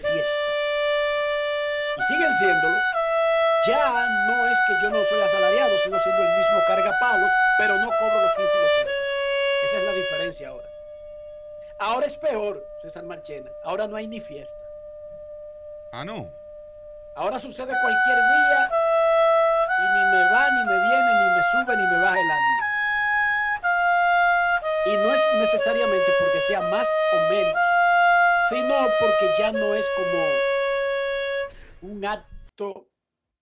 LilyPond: \new Staff \with { instrumentName = "clarinet" } { \time 4/4 \tempo 4 = 61 d''2 fis''4 e''4 | fis''4 d''4 e''4 fis''4 | e''8 d''8 cis''4. d''4.~ | d''1~ |
d''2 fis''4 e''4 | fis''4 f''4 fis''8 ais''8 gis''4 | f''4 dis''4 cis''4 dis''4 | f''4 dis''4 cis''2 | }